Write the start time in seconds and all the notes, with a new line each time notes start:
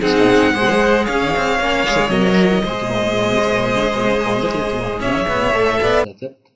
0.00 C4 D#4 G#4 F#5
0.54 G#3 G#4 C5
1.04 C#4 C#5 F5
1.36 C4
1.59 A#3 C#4
1.86 G#3 G#4
2.09 F#3 A#4 D#5
2.63 G#3 G#4 C5
4.99 C#4 C#5 E5
5.27 B3
5.53 A3 A4
5.82 B3 D5